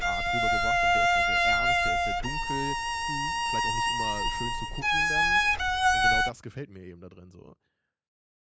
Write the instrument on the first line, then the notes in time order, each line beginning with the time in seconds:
violin
0.00 F5
2.23 A#5
4.81 G#5
5.59 F#5